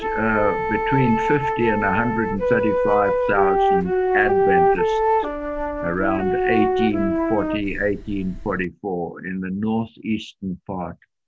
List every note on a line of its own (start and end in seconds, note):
0.00 2.38 A4
2.39 3.33 B4
3.33 3.81 G4
3.84 4.28 F#4
4.28 4.75 G4
4.77 5.23 A4
5.23 5.94 D4
5.98 6.18 E4
6.18 6.90 F#4
6.92 7.37 E4
7.37 7.61 D#4